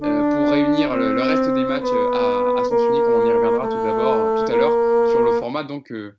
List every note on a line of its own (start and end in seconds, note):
0.00 0.90 D4
0.90 1.80 C4
1.80 2.69 B3
2.69 3.60 A#3
3.61 4.50 A3
4.50 5.41 A#3